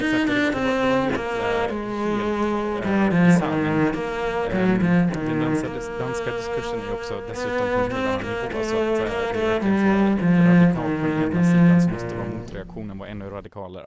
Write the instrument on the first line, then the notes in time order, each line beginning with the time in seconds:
cello
0.00 D#4
0.28 D4
0.52 C4
1.16 A#3
1.69 G#3
2.84 G3
3.11 F3
3.39 D#3
3.93 A#3
4.52 F#3
4.81 F3
5.14 D#3
5.64 A#3
7.34 B3
7.91 C4
8.22 A#3
8.52 A3
9.07 A#3
9.34 A3
9.60 G3
10.20 F3
10.74 D#3
11.32 F3
11.90 A#2